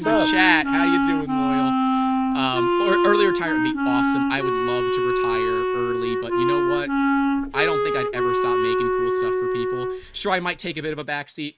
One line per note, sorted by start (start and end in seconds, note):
0.00 0.61 D#4
0.61 1.23 C#4
1.25 2.50 C4
2.53 3.42 F4
3.42 3.73 D#4
3.73 4.35 C#4
4.37 6.25 F#4
6.27 6.83 F4
6.83 7.46 C#4
7.53 8.12 G#4
8.12 9.99 F#4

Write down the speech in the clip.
the up? chat. How you doing, Loyal? Um, or early retirement would be awesome. I would love to retire early, but you know what? I don't think I'd ever stop making cool stuff for people. Sure, I might take a bit of a backseat.